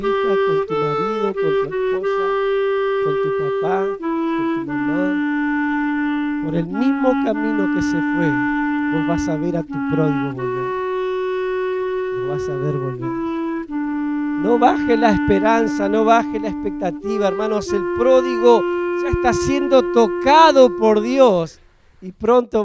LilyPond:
\new Staff \with { instrumentName = "clarinet" } { \time 4/4 \tempo 4 = 90 g'4 a'4 g'8 fis'8 g'4~ | g'2 e'4 d'4~ | d'2 cis'4 d'4~ | d'2~ d'8 cis'4 fis'8~ |
fis'2.~ fis'8 e'8~ | e'8 d'2.~ d'8~ | d'4. g'4 f'4.~ | f'1 | }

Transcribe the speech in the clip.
hija, con tu marido, con tu esposa, con tu papá, con tu mamá, por el mismo camino que se fue, vos vas a ver a tu pródigo volver. No vas a ver volver. No baje la esperanza, no baje la expectativa, hermanos. El pródigo ya está siendo tocado por Dios y pronto